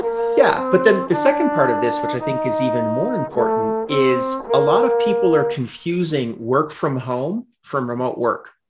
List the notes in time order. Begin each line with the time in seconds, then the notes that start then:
0.00 A#3
0.54 C4
1.11 D4
2.19 D#4
3.34 A3
3.87 C4
4.46 A#3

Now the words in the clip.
yeah. But then the second part of this, which I think is even more important, is a lot of people are confusing work from home from remote work.